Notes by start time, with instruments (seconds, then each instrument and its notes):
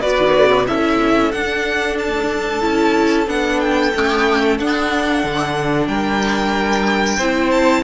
0.00 cello B3, viola F#4, violin B4 D5
0.67 cello C#4, viola E4, violin A4 E5
1.31 viola D4, cello D4, violin F#5
1.98 violin A5
2.60 cello C#4, viola E4
3.26 cello B3, viola D4, violin F#5
3.60 violin G5
3.94 cello A3, viola C#4
4.58 cello D4, viola D4, violin F#5
5.24 cello D3
5.87 cello G3, violin A#4 G5
7.17 cello C4, viola E4, violin C5
7.50 violin A5